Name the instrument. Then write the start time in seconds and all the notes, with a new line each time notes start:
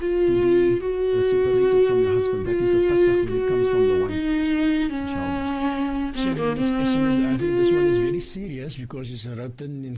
viola
0.00 F4
0.80 F#4
2.45 F4
3.27 F#4
4.08 D#4
4.89 C#4
6.15 C4
6.37 A#3
6.56 C4
7.39 F4